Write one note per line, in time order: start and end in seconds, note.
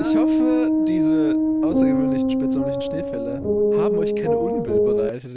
0.00 1.69 D#4
1.72 2.57 C4
2.57 3.41 C#4
3.43 4.24 G#3
4.24 4.66 A#3
4.67 5.09 G#3